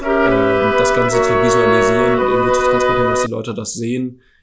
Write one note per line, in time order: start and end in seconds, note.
0.00 0.55 C#4
0.00 1.09 G4
0.00 0.29 A#4
0.00 2.19 E5
0.29 1.11 B4
0.57 1.10 B3
1.09 2.17 A#3
1.09 3.26 F#4
1.09 2.17 C#5
2.17 3.26 B3
2.17 3.26 B4
2.17 3.26 D#5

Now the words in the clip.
äh, das Ganze zu visualisieren und irgendwie zu transportieren, dass die Leute das sehen,